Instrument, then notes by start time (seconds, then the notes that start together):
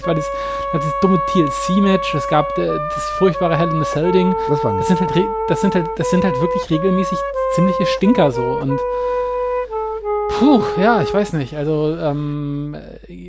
saxophone
0.00 C#5
2.66 D5
3.32 C#5
4.00 A4
5.98 B4
6.69 C#5
7.32 C5
8.01 B4
8.30 A#4
8.67 B4
9.67 A4
10.00 G#4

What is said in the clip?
Es war dieses, dieses dumme TLC-Match, es gab äh, das furchtbare Hell in a Cell-Ding. Das war nicht. Das sind, halt, das, sind halt, das sind halt wirklich regelmäßig ziemliche Stinker so und Puh, ja, ich weiß nicht. Also, ähm,